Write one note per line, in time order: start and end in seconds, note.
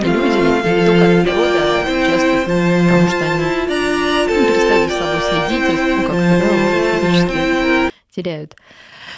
0.00 0.64 A3
0.00 0.61 C4
0.00 0.63 F4
0.06 1.26 F5
0.63 1.24 F3
0.63 1.84 F4
0.63 1.23 A4
1.25 1.87 A#3
1.25 1.84 D5
1.25 2.48 G5
1.84 2.46 C4
1.84 2.45 E4
1.84 3.66 C5
2.45 3.07 F3
2.45 5.48 F4
2.45 3.69 A5
3.08 3.38 F4
3.38 3.68 E4
3.68 4.28 D4
3.68 4.27 D5
3.68 4.27 A#5
4.27 4.90 C4
4.27 4.88 A4
4.27 4.87 A5
4.87 5.51 A#3
4.87 5.48 D5
4.87 6.08 G5
5.48 6.10 C4
5.48 6.09 E4
5.48 7.60 C5
6.10 6.40 F3
6.10 7.31 F4
6.10 7.29 A5
6.42 6.71 G3
6.71 7.02 A3
7.02 7.27 F3
7.27 7.87 C4
7.27 7.90 E4
7.27 7.89 G5
7.62 7.90 A#4